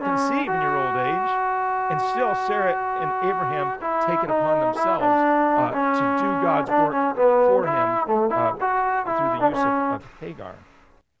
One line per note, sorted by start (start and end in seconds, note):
0.00 0.47 C#4
0.47 3.80 F#4
3.81 4.28 E4
4.28 4.75 D#4
4.75 4.99 E4
5.00 5.71 D4
5.72 6.67 C#4
6.67 6.91 D4
6.91 7.15 C#4
7.15 7.63 B3
7.63 8.06 E4
8.06 8.30 A3
8.30 8.53 E4
8.60 9.05 F#4
9.05 9.40 E4
9.40 9.52 D4
9.52 10.00 C#4